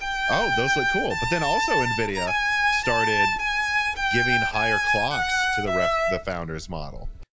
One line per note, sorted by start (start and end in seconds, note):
0.00 1.09 G5
1.09 2.08 A5
2.14 2.27 A#5
2.27 2.83 G#5
2.83 3.38 A5
3.38 3.95 G#5
3.96 4.53 G5
4.53 5.10 G#5
5.10 5.66 F#5
5.66 6.23 E5